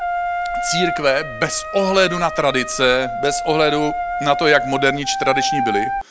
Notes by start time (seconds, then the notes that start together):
0.00 F5
0.99 D#5
2.99 F5
5.01 G5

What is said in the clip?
církve bez ohledu na tradice, bez ohledu na to, jak moderní či tradiční byli,